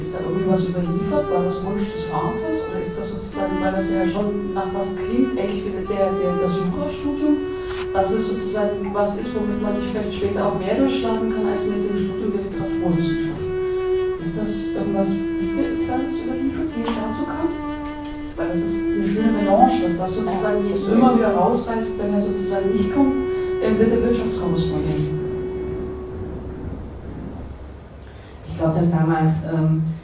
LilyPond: \new Staff \with { instrumentName = "viola" } { \time 4/4 \tempo 4 = 72 fis'4 g'4 a'2 | d'8 e'8 fis'2 g'4 | fis'2. b4 | fis'2. e'4 |
fis'4 e'2. | d'2 e'4 d'8 e'8 | fis'4 g'4 fis'2~ | fis'1 | }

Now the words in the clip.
Ist da irgendwie was überliefert? War das Wunsch des Vaters? Oder ist das sozusagen, weil das ja schon nach was klingt, ähnlich wie der, der, das Jurastudium, dass es sozusagen was ist, womit man sich vielleicht später auch mehr durchschlagen kann als mit dem Studium der Literaturwissenschaft? Ist das irgendwas, wisst ihr, ist das überliefert, wie es dazu kam? Weil das ist eine schöne Melange, dass das sozusagen jeden immer wieder rausreißt, wenn er sozusagen nicht kommt, wird der Wirtschaftskorrespondent. Ich glaube, dass damals ähm,